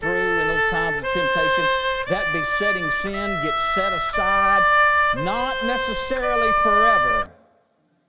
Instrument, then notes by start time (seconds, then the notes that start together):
oboe
0.02 A4
1.03 C5
2.05 D5
3.13 E5
4.12 D5
5.16 C5
6.22 D5